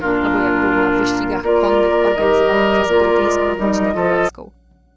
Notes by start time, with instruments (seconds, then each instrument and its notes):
0.00 bassoon A#2, clarinet D4, oboe F4, flute A#4
1.42 bassoon A#3, clarinet F4, oboe A#4, flute D5
2.15 bassoon D#3, clarinet G4, flute D#5
2.50 bassoon G3
2.83 bassoon A#3, clarinet F4, flute D5
3.20 bassoon G#3
3.58 bassoon G3, clarinet D#4, flute D#5
3.92 bassoon F3, clarinet F4, oboe A4